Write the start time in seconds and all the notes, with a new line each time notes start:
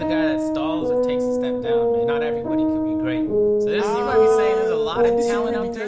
0.00 D#4
0.81 B3
1.63 A#3
2.44 D#4
3.28 G#3
4.10 A3
4.95 A#3